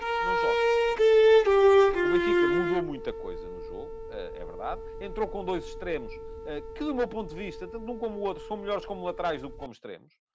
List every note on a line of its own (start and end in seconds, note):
0.00 0.97 A#4
0.98 1.45 A4
1.45 1.94 G4
1.94 2.90 F4
2.90 9.66 A4